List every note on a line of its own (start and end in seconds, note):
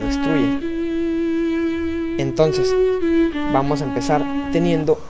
0.00 0.60 C#4
0.61 2.43 E4
2.43 3.01 F#4
3.01 3.31 E4
3.33 3.63 D4
3.65 4.84 C#4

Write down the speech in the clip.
destruye. Entonces, vamos a empezar teniendo